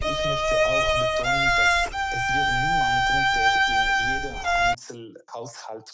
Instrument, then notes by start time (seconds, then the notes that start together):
violin
0.01 D#5
1.23 F5
1.92 G5
4.44 F5